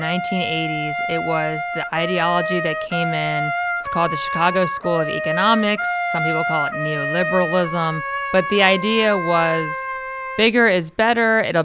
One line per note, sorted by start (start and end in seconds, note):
0.00 1.90 F5
1.93 2.88 D#5
2.90 3.84 F5
3.84 4.79 C#5
4.83 5.77 D#5
5.77 6.71 F5
6.71 7.63 D#5
7.63 8.58 C#5
8.58 10.49 C5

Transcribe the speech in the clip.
1980s. It was the ideology that came in it's called the Chicago School of Economics. Some people call it neoliberalism. But the idea was bigger is better, it'll